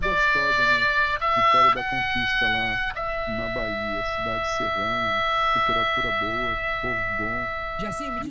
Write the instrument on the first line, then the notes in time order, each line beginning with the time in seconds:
oboe
0.02 D5
1.20 E5
1.76 F#5
2.95 E5